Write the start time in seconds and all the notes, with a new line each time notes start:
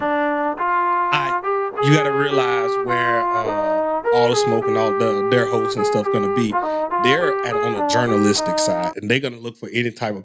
0.00 D4
0.58 F4
1.43 G4
1.76 G#4
2.30 G4
2.87 F4
3.47 D#4
4.04 A#4
4.32 G#4
4.61 G4
5.77 G#4
6.03 G4
6.52 F4
6.62 D#4
6.90 F4
7.20 G4
7.50 G#4
7.76 D4
8.07 G4
8.37 D#4